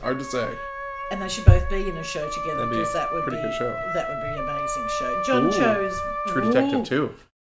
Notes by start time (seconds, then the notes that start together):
0.02 C#5
2.20 D5
3.29 E5
4.36 D5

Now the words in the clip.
Hard to say. And they should both be in a show together That'd be because that would pretty be good show. that would be an amazing show. John Ooh, Cho is True Detective too.